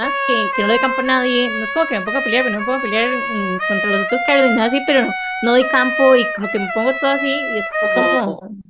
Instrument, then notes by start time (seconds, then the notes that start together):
trumpet
0.01 C#5
0.52 C5
1.03 C#5
2.06 D#5
2.58 C#5
3.59 D#5
4.08 F5
4.62 F#5
5.60 D#5
6.42 E5
6.56 F#5
6.68 E5
7.71 D#5